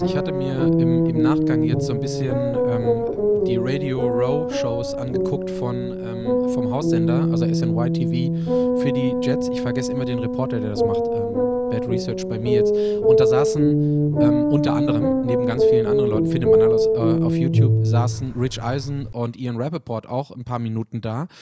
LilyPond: \new Staff \with { instrumentName = "tuba" } { \time 4/4 \tempo 4 = 106 fis4 e4 dis4 cis4 | cis'8 b8 ais8 gis8 fis4 b4 | cis'4 fis2 b4 | e2. b4~ |
b2. ais4 | b4 fis4 gis4 a4 | d4 d'4. c'8 b8 a8 | gis8 e8 a4 e4 a,4 | }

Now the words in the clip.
Ich hatte mir im, im Nachgang jetzt so ein bisschen ähm, die Radio Row Shows angeguckt von, ähm, vom Haussender, also SNY TV für die Jets. Ich vergesse immer den Reporter, der das macht. Ähm, Bad Research bei mir jetzt. Und da saßen ähm, unter anderem, neben ganz vielen anderen Leuten, findet man alles äh, auf YouTube, saßen Rich Eisen und Ian Rappaport auch ein paar Minuten da.